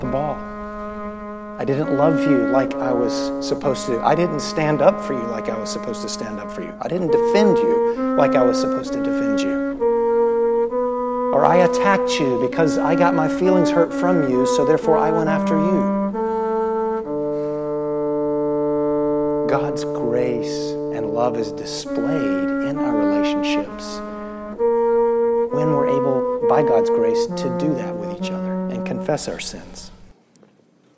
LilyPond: \new Staff \with { instrumentName = "bassoon" } { \time 4/4 \tempo 4 = 66 gis2 cis'4 cis4 | gis2.~ gis8. ais16~ | ais8. c'4 cis'4 ais4 b16~ | b4.~ b16 cis'4 d'8 cis'8 b16~ |
b16 a8 g4 a4 d4~ d16~ | d1 | cis'4 d'4 gis4 ais4 | b4 ais4 f4 fis4 | }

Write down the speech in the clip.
the ball. I didn't love you like I was supposed to. I didn't stand up for you like I was supposed to stand up for you. I didn't defend you like I was supposed to defend you. Or I attacked you because I got my feelings hurt from you, so therefore I went after you. God's grace and love is displayed in our relationships when we're able, by God's grace, to do that with each other and confess our sins.